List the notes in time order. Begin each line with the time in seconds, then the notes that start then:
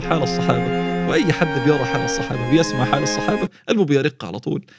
0.00 F3 C4 G#4 F5
1.15 A#3 C#4 A#4 G5
2.32 G#3 D#4 C5 G#5